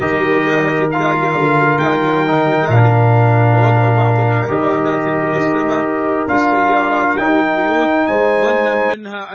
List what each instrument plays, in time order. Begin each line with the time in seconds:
0.00 tuba D#3, trombone G4, horn A#4, trumpet D#5
0.91 trombone F4, trumpet F5
1.34 tuba D3
1.77 tuba D#3, trumpet G5
2.26 trombone D#4
2.68 tuba A#2, trombone D4, trumpet F5
4.48 tuba D#3, trombone G4, trumpet D#5
5.36 tuba D#4
6.27 tuba D4, trombone F4, trumpet F5
7.17 tuba D#4, trombone D#4, trumpet G5
8.06 tuba G#3, horn C5, trumpet G#5